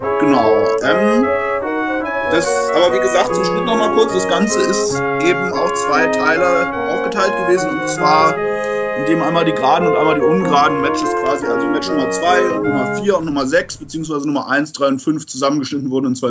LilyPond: <<
  \new Staff \with { instrumentName = "trumpet" } { \time 4/4 \tempo 4 = 147 cis''2 dis''4 e''4 | fis''4 gis''4 fis''8 e''8 dis''4 | cis''2 dis''2 | f''4. cis''4 dis''4 f''8~ |
f''8 fis''4 gis''4 fis''4 f''8~ | f''8 dis''2.~ dis''8 | f''4 cis''2 c''4 | ais'4 dis''2 f''4 | }
  \new Staff \with { instrumentName = "horn" } { \time 4/4 gis'4 cis''4 c''4 cis''4 | ais'8 c''8 cis''2 b'4~ | b'4 f'4 ais'4 gis'4~ | gis'1~ |
gis'8 ais'8 c''8 cis''4. c''8 cis''8~ | cis''8 c''2.~ c''8~ | c''4. ais'16 a'16 ais'4 a'4 | f'4 ais'4 gis'2 | }
  \new Staff \with { instrumentName = "trombone" } { \time 4/4 e'2 gis'2 | fis'4 e'4 fis'2 | gis'4 cis'2 c'4 | cis'4. f'4 dis'4 cis'8~ |
cis'4. f'4 fis'4 gis'8~ | gis'1 | f'4 ais8 f8 f'2 | cis'2 c'4 gis4 | }
  \new Staff \with { instrumentName = "tuba" } { \time 4/4 cis'4 a4 gis4 cis'4 | dis'4 cis'8 b8 ais4 b4 | f4 ais8 gis8 fis4 gis4 | cis4. cis'4 c'4 cis'8~ |
cis'8 ais2 dis4 f8 | fis8 gis2.~ gis8 | a4 ais8 c'8 cis'8 dis'8 f'4 | ais4 fis4 gis4 cis4 | }
>>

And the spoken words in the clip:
genau. Ähm, das, aber wie gesagt, zum Schnitt nochmal kurz, das Ganze ist eben auf zwei Teile aufgeteilt gewesen und zwar indem einmal die geraden und einmal die ungeraden Matches quasi, also Match Nummer 2 und Nummer 4 und Nummer 6, beziehungsweise Nummer 1, 3 und 5 zusammengeschnitten wurden in zwei